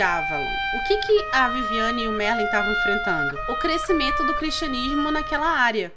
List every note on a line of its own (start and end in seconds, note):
0.00 1.11 G5
1.16 2.22 D#5
2.22 3.33 F5
3.34 3.87 D#5
3.87 4.42 D5
4.42 5.54 D#5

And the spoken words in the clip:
Avalon. O que, que a Viviane e o Merlin estavam enfrentando? O crescimento do cristianismo naquela área.